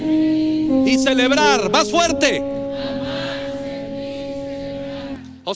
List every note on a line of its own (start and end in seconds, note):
0.00 0.67 D#4
0.67 1.36 C4
1.36 2.05 G#3
2.08 5.16 C#4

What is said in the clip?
y celebrar, más fuerte. O